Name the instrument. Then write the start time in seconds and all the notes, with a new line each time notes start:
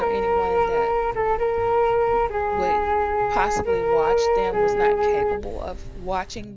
flute
0.00 A#4
1.15 A4
1.38 A#4
2.29 G#4
3.65 A#4
4.52 G#4